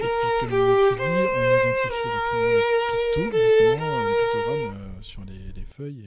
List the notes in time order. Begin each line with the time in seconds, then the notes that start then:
0.00 A#4
0.50 G4
0.98 C5
1.90 A#4
3.31 A4
3.78 A#4